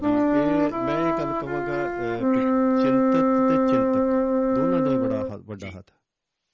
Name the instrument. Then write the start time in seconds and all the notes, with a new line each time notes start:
bassoon
0.00 D4
0.71 E4
1.45 F4
2.19 C4